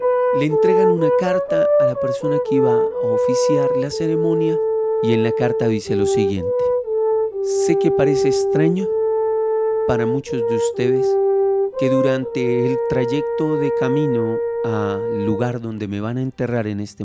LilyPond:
\new Staff \with { instrumentName = "horn" } { \time 4/4 \tempo 4 = 123 b'4 a'4 b'8 cis''8 d''4 | cis''8 b'8 a'4 b'2 | a'1 | g'4 b'4 a'4 g'4~ |
g'2 a'2~ | a'4 ais'4 g'2 | c''4 ais'2.~ | ais'1 | }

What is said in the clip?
le entregan una carta a la persona que iba a oficiar la ceremonia y en la carta dice lo siguiente. Sé que parece extraño para muchos de ustedes que durante el trayecto de camino al lugar donde me van a enterrar en este